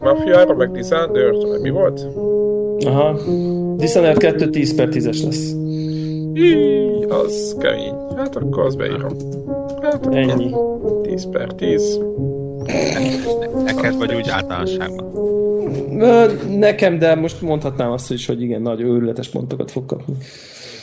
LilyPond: \new Staff \with { instrumentName = "tuba" } { \time 4/4 \tempo 4 = 111 dis'4 fis4 gis4 cis4 | gis2 f4 ais8 gis8 | dis1 | gis2 cis'4. cis8~ |
cis4. cis'4 c'4 ais8 | gis8 fis4 gis4 cis4 cis'8 | c'8 ais8 c'4 cis'4 fis4 | gis4 cis2. | }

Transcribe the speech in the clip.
Mafiára, meg Design, mi volt? Aha. Dishonored 2 10 per 10-es lesz. Hí, az kemény. Hát akkor az beírom. Hát akkor Ennyi. 10 per 10. Neked vagy úgy általánosságban? Nekem, de most mondhatnám azt is, hogy igen, nagy őrületes pontokat fog kapni.